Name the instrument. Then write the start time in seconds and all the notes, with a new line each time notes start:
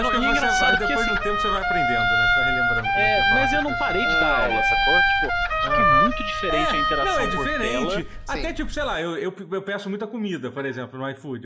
oboe
0.00 D#5
0.20 F5
0.40 F#5
0.80 F5
1.20 D#5
1.61 F5
2.82 G5
3.67 F5
4.48 G5
5.28 F5
5.49 D#5
5.69 D5
6.09 D#5